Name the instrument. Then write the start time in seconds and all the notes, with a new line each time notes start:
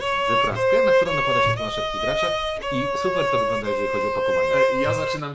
violin
0.00 C#5
0.55 C5
1.05 C#5
1.56 D#5
2.61 C#5
3.63 C5